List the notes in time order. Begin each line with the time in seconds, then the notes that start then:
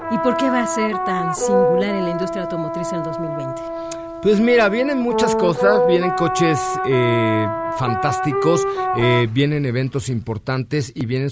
0.00 E4
0.91 F#4
1.39 B3
1.85 E4
5.07 A3
5.55 B3
6.00 F#4
6.90 E4
7.85 F#4
8.30 G4
8.76 F#4
9.00 E4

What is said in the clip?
¿Y por qué va a ser tan singular en la industria automotriz el 2020? Pues mira, vienen muchas cosas, vienen coches eh, fantásticos, eh, vienen eventos importantes y vienen